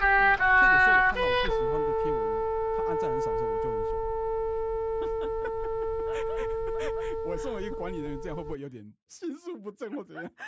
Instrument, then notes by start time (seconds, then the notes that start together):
oboe
0.00 G4
0.38 F#4
1.15 B4
1.48 A4